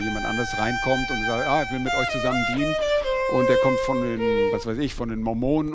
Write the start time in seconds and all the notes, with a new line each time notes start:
0.00 G5
1.85 F5
2.09 D#5
2.32 F5
2.58 D#5
2.81 D5
3.03 C5
4.16 A#4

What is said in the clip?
jemand anders reinkommt und sagt, ah, ich will mit euch zusammen dienen und der kommt von den, was weiß ich, von den Mormonen